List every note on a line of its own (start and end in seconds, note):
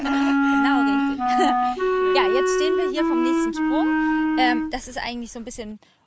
0.00 1.17 C#4
1.17 1.75 B3
1.76 2.93 F#4
2.93 3.52 E4
3.52 4.70 D#4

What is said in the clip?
genau richtig. Ja, jetzt stehen wir hier vom nächsten Sprung. Ähm, das ist eigentlich so ein bisschen